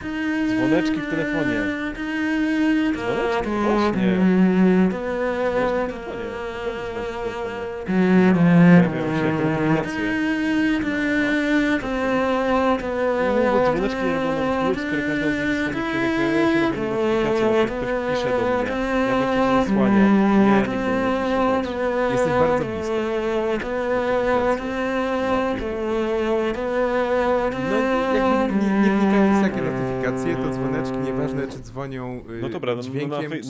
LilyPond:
\new Staff \with { instrumentName = "cello" } { \time 4/4 \tempo 4 = 61 dis'4 d'4 dis'4 ais8 gis8 | fis4 b4 ais2 | fis8 f8 dis4 dis'4 d'4 | c'4 b4 c'4 d'4 |
e'4 a4 b4 c'4 | g4 c'4 b4 a4 | b4 c'4 a4 b4 | c'4 g4 c2 | }